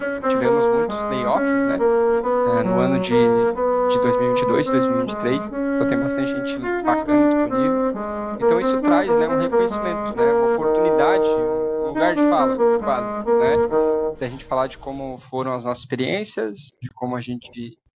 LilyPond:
\new Staff \with { instrumentName = "bassoon" } { \time 4/4 \tempo 4 = 136 cis'8 c'8 ais4 gis4 cis'4 | ais4 b4 fis4 ais4 | b2~ b8 c'4 gis8~ | gis8 cis'2~ cis'8 f'8 dis'8 |
d'4 c'4 gis4 ais8 c'8 | d'8 ais8 c'8 ais8 gis4 ais4 | dis2. dis'8 d'8 | c'8 ais8 gis4 ais4 dis4 | }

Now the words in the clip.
Tivemos muitos layoffs, né? É, no ano de, de 2022, 2023, então tem bastante gente bacana disponível. Então isso traz, né, um reconhecimento, né, uma oportunidade, um, um lugar de fala, quase, né? da gente falar de como foram as nossas experiências, de como a gente